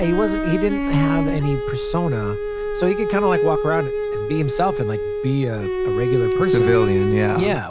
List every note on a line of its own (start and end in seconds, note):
0.00 0.67 D#4
0.67 1.38 C#4
1.41 5.60 G#4
5.60 7.54 F#4